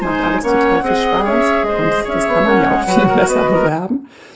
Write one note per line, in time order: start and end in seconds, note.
0.00 0.42 G#3
0.00 0.42 D#4
0.00 0.41 C5
0.00 0.42 G#5
0.42 0.81 A#3
0.42 0.83 C#4
0.42 0.84 C#5
0.42 1.25 F#5
0.81 1.22 C4
0.81 2.43 G#4
0.81 1.24 D#5
1.24 1.62 C#4
1.24 1.65 C#5
1.24 1.64 E5
1.62 2.03 G#3
1.62 2.04 C5
1.62 2.05 D#5
2.04 2.27 C#4
2.04 2.85 C#5
2.04 2.47 E5
2.27 2.45 B3
2.43 2.65 A#3
2.43 2.84 C#4
2.43 3.29 F#5
2.67 2.86 G#3
2.86 3.27 F#3
2.86 3.68 F#4
2.86 3.07 B4
3.08 3.28 A#4
3.27 3.68 B3
3.27 3.48 B4
3.27 3.69 D#5
3.53 3.69 A#4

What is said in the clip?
macht alles total viel Spaß. Und das kann man ja auch viel besser bewerben.